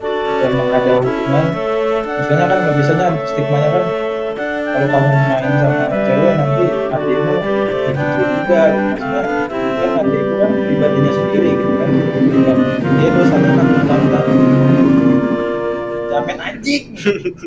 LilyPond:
<<
  \new Staff \with { instrumentName = "clarinet" } { \time 4/4 \tempo 4 = 117 d''2 e''2 | fis''2 e''2~ | e''8 fis''8 g''8 a''4 g''8 fis''8 e''8~ | e''4. d''2 g''8~ |
g''4. f''4 e''4 d''8~ | d''1 | dis''4 f''4 g''8 f''8 dis''4~ | dis''4 d''2. | }
  \new Staff \with { instrumentName = "horn" } { \time 4/4 a'4 b'4 a'8 b'8 cis''4 | d''2 cis''2~ | cis''8 d''4 e''4 d''4.~ | d''8 cis''4 a'4 b'8 c''8 d''8~ |
d''8 b'4 a'4 g'8 a'8 b'8~ | b'1 | c''4 ais'2 c''4~ | c''4 ais'2. | }
  \new Staff \with { instrumentName = "clarinet" } { \time 4/4 fis'2 e'4 a'4~ | a'1~ | a'2~ a'8 d'4 b'8~ | b'8 a'8 g'8 fis'4 g'4 d'8~ |
d'8 e'8 d'8 c'8 d'8 e'8 f'8 g'8~ | g'1~ | g'4 f'4 dis'8 f'8 g'4 | f'1 | }
  \new Staff \with { instrumentName = "cello" } { \time 4/4 d'8 cis'8 b4 cis'4 a4 | d'2 a2~ | a8 d'4. cis'8 b8 a8 g8~ | g8 a4 d4 g8 a8 b8 |
c'8 g4 a8 b8 c'4 g8~ | g1 | c'8 d'8 dis'8 d'8 dis'8 d'8 c'8 ais8 | gis8 f8 ais2. | }
>>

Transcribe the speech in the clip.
atau emang ada hubungan? Misalnya kan biasanya stigmanya kan kalau kamu main sama cewek nanti adikmu digituin juga gitu. Maksudnya kan adikku kan pribadinya sendiri gitu kan. Nggak mungkin dia dosanya nanggung nanggung jamet anjing.